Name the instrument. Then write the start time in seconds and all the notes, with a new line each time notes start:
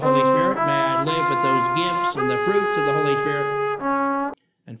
trombone
0.01 C4
0.55 E4
1.06 F4
2.16 G#4
3.79 C#4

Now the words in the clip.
Holy Spirit. May I live with those gifts and the fruits of the Holy Spirit. And